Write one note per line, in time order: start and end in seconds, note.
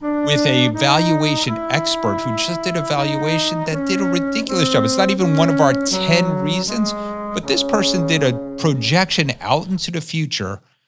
0.00 0.73 D4
0.73 1.47 D#4
1.47 2.95 E4
2.95 3.69 D#4
3.70 4.44 C#4
4.47 5.17 C4
5.17 5.91 C#4
5.91 6.65 F#3
6.67 7.41 G#3
7.42 8.90 C#3